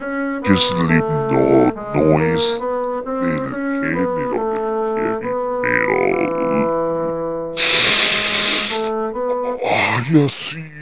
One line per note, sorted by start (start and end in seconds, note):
0.00 0.41 C#4
0.41 0.85 B3
0.87 1.74 A3
1.74 2.17 G#3
2.17 2.58 A#3
2.58 3.02 B3
3.04 3.48 C4
3.50 3.92 C#4
3.92 4.35 B3
4.35 5.21 A3
5.21 6.08 B3
6.09 7.83 E3
7.84 8.69 G#3
8.69 9.12 A3
9.12 9.55 B3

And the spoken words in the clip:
que Slipknot no es del género del heavy metal? Ay, así